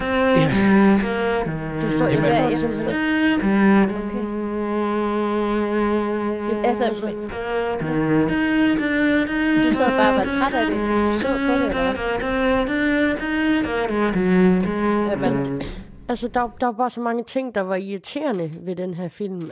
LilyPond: \new Staff \with { instrumentName = "cello" } { \time 4/4 \tempo 4 = 123 c'4 g4 ais4 dis4~ | dis2 dis'4 g4 | gis1~ | gis2. ais4 |
dis4 dis'4 d'4 dis'4 | c'4 cis'8 dis'8 gis4 cis'4 | c'8 ais8 c'4 d'4 dis'4 | ais8 gis8 fis4 gis4 cis4 | }